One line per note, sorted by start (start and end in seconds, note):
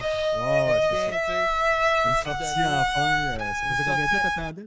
0.00 1.11 D#5
1.11 2.24 E5
2.25 3.38 F#5
3.39 4.51 G#5